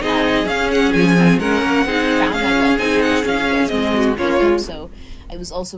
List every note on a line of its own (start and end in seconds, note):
0.00 0.45 C4
0.00 0.46 D#4
0.00 1.39 G#4
0.00 0.47 D#5
0.45 0.91 C#4
0.45 1.17 C#4
0.45 0.70 F5
0.71 0.92 F#5
0.92 1.38 F3
0.92 1.39 G#5
1.17 1.40 C4
1.38 1.61 G#3
1.38 1.86 C#4
1.38 1.85 A#4
1.38 2.31 F#5
1.62 1.85 A#3
1.85 2.31 C4
1.85 2.31 D#4
1.85 3.94 G#4
2.31 2.77 C#4
2.31 2.78 C#4
2.31 2.78 F5
2.78 3.24 C4
2.78 3.22 D#4
2.78 3.01 G#5
3.01 3.24 F#5
3.22 3.68 C#4
3.22 3.70 C#4
3.22 3.67 F5
3.67 4.17 G#3
3.67 4.14 C4
3.67 4.14 D#5
3.96 4.17 F#4
4.17 4.40 A#3
4.17 4.39 C#4
4.17 4.63 F4
4.17 4.63 C#5
4.39 4.63 G#3
4.39 4.62 F4